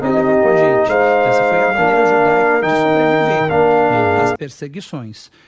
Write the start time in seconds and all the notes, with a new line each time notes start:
0.00 C4 D#4 G4 D#5
0.42 A#3
0.86 G#3 C5 F5
1.75 A#3 D4 A#4
2.61 D#3 D#4 G5
3.48 A#3 D4 F5
3.93 G#4